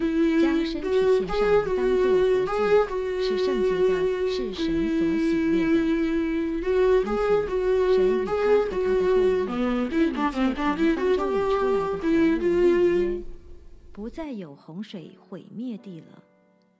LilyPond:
\new Staff \with { instrumentName = "viola" } { \time 4/4 \tempo 4 = 145 e'2 fis'4 gis'4 | fis'2 gis'4 fis'4~ | fis'2. e'4~ | e'1 |
fis'4 gis'4 fis'2 | gis'4 fis'2 b4 | e'8 d'8 c'8 d'8 e'8 fis'8 g'4~ | g'4 e'4 f'2 | }